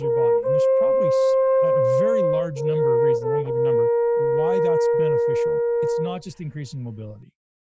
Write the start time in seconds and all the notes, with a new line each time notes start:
0.00 A#4
0.43 C5
2.55 A#4
3.22 A4
3.46 A#4